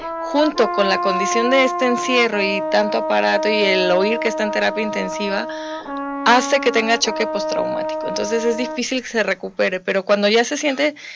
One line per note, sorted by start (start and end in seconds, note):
0.00 0.55 E4
0.55 2.31 F4
2.31 5.84 D#4
5.86 7.03 C#4
7.06 8.82 D#4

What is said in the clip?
junto con la condición de este encierro y tanto aparato y el oír que está en terapia intensiva, hace que tenga choque postraumático. Entonces es difícil que se recupere, pero cuando ya se siente